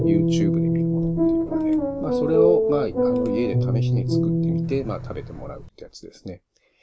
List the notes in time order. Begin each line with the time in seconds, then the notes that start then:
0.00 E3
1.16 E4
1.50 D#4
1.78 C#4
2.07 B3
2.32 A3
2.95 B3
3.52 B2
4.08 E3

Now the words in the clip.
YouTube で見るものっていうのはね。まあ、それを、まあ、あの、家で試しに作ってみて、まあ、食べてもらうってやつですね。